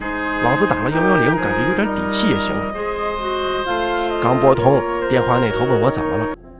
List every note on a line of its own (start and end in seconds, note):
0.00 0.89 G#3
0.00 2.70 D#4
0.00 0.90 G#4
0.00 0.90 C5
0.89 1.34 D#3
0.89 1.35 G4
0.89 1.80 A#4
1.35 1.82 F3
1.35 1.81 G#4
1.81 2.73 G3
1.81 2.72 A#4
1.81 3.65 D#5
2.73 3.65 G#3
2.73 3.19 G#4
2.73 4.53 C5
3.19 3.64 F#4
3.64 4.55 A3
3.64 5.45 F4
3.64 4.09 F5
4.09 4.54 D#5
4.53 5.45 A#3
4.53 6.34 A#4
4.53 5.01 C#5
5.01 5.46 C5
5.45 6.34 D#3
5.45 5.90 F#4
5.45 6.34 C#5
5.90 6.34 D#4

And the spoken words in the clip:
老子打了幺幺零，感觉有点底气也行啊。刚拨通电话那头问我怎么了，